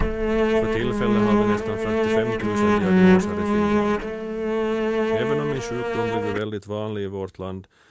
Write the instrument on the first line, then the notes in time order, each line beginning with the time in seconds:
cello
0.00 A3
0.80 G#3
1.59 A3
2.42 G#3
2.81 F#3
3.20 G#3
4.00 A3
5.55 A#3